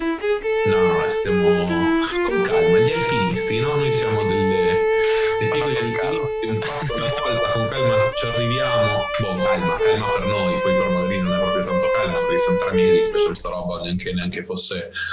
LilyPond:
\new Staff \with { instrumentName = "violin" } { \time 4/4 \tempo 4 = 144 e'8 gis'8 a'2 gis'4 | e'4 f'8 g'8 a'4 ais'4 | a'1~ | a'1~ |
a'8 d''2 c''4 d''8~ | d''2~ d''8 c''8 b'8 a'8 | b'8 c''2~ c''8 d''4 | c''4 b'4. a'4 gis'8 | }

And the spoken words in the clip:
No, no, stiamo con calma. Gli alpinisti, no? Noi siamo delle, dei piccoli alpinisti, un passo alla volta, con calma ci arriviamo. Boh, calma, calma per noi, poi per magari non è proprio tanto calma, perché sono tre mesi che facciamo sta roba, neanche, neanche fosse...